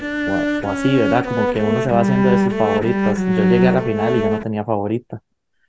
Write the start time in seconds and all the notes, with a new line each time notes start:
0.00 D4
0.63 C#4
1.24 B3
1.57 A3
1.90 G3
2.50 A3
2.84 G3
3.16 F#3
3.78 A3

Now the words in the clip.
o, o así, ¿verdad? Como que uno se va haciendo de sus favoritas. Yo llegué a la final y yo no tenía favorita.